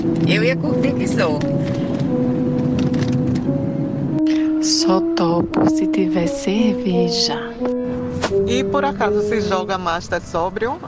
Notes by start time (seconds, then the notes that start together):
0.00 E3
0.66 B3
1.39 C#4
2.07 B3
3.44 C#4
4.11 D#4
4.78 E4
5.50 D#4
6.22 C#4
6.56 B3
6.91 A#3
7.59 B3
8.29 G3
8.99 G#3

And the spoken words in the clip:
Eu ia curtir que sou. Só topo se tiver cerveja. E por acaso se joga Master sóbrio?